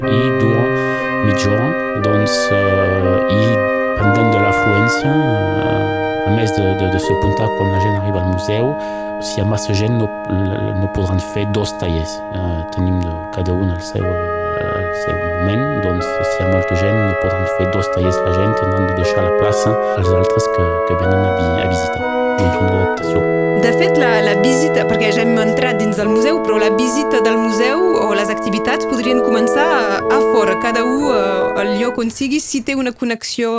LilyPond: <<
  \new Staff \with { instrumentName = "trumpet" } { \time 4/4 \tempo 4 = 60 dis''2 d''4 dis''4 | f''4 g''2 ais''4 | gis''1~ | gis''2 dis''2 |
e''2 dis''2 | cis''4 fis''2 e''4~ | e''2 cis''2~ | cis''4 d''4 cis''4 b'4 | }
  \new Staff \with { instrumentName = "horn" } { \time 4/4 c''2 d''4 c''4 | ais'1 | c''1~ | c''1 |
cis''2. c''4 | cis''2 b'8 a'8 gis'4~ | gis'2 e'2~ | e'1 | }
  \new Staff \with { instrumentName = "trombone" } { \time 4/4 g'1 | f'4 dis'2.~ | dis'1~ | dis'2 gis'2~ |
gis'2 a'4 gis'8 fis'8 | e'2 dis'4 b4~ | b2 a2~ | a4 b4 a4 b4 | }
  \new Staff \with { instrumentName = "tuba" } { \time 4/4 c4 c'4 b4 c'4 | d'4 dis'2 g4 | gis1~ | gis1 |
cis'2 fis4 gis4 | a4 ais4 b4 e4~ | e2 a2~ | a4 gis4 a4 gis4 | }
>>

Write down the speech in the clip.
i dura mitja hora, doncs, eh, i pendent de l'afluència, eh, a més de, de, de s'apuntar quan la gent arriba al museu, si hi ha massa gent no, no podran fer dos tallers. Eh, tenim de, cada un el seu, el seu moment, doncs si hi ha molta gent no podran fer dos tallers la gent, tindran de deixar la plaça als altres que, que venen a, vi, a visitar. Doncs una adaptació. De fet, la, la visita, perquè ja hem entrat dins del museu, però la visita del museu o les activitats podrien començar a, a fora, cada un al lloc on sigui, si té una connexió